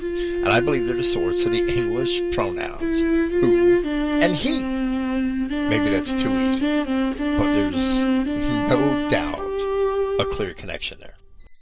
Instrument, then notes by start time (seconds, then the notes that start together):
viola
0.00 F4
2.80 E4
3.30 F4
3.83 D4
4.45 C4
5.49 D4
6.06 C4
6.60 D4
6.85 C4
7.18 D4
7.72 C4
8.25 D4
9.37 G4